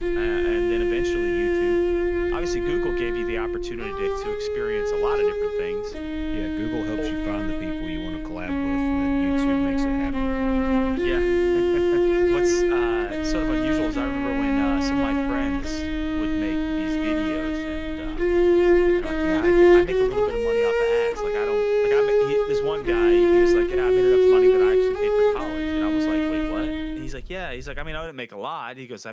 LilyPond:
\new Staff \with { instrumentName = "viola" } { \time 4/4 \tempo 4 = 71 f'1~ | f'8 g'8 gis'2 dis'4~ | dis'2 cis'2 | c'4 f'2~ f'8 dis'8~ |
dis'8 cis'2 dis'4.~ | dis'4. f'4 dis'8 f'8 fis'16 gis'16 | ais'4 gis'2 f'4 | fis'4. gis'8 dis'2 | }